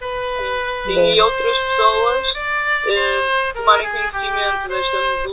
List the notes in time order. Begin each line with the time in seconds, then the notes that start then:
0.00 B4
1.16 C5
2.34 D5
2.95 C5
3.55 A#4
3.83 G#4
4.12 G4
4.69 C5